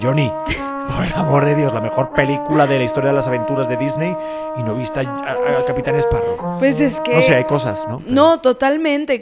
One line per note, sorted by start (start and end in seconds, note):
0.00 0.53 D#4
0.54 1.07 C#4
1.08 2.10 D#4
2.10 2.63 D4
2.63 5.02 D#4
5.02 5.29 C#4
5.31 5.84 B3
5.85 6.38 A#3
6.40 6.65 F3
6.65 6.91 D#3
6.91 7.97 D#4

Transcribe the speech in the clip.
Johnny, por el amor de Dios, la mejor película de la historia de las aventuras de Disney y no viste al Capitán Esparro. Pues es que... No sé, hay cosas, ¿no? No, totalmente.